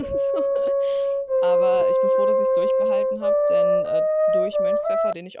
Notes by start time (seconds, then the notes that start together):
0.00 C#5
1.28 C5
3.21 D5
3.85 D#5
4.52 D5
4.83 E5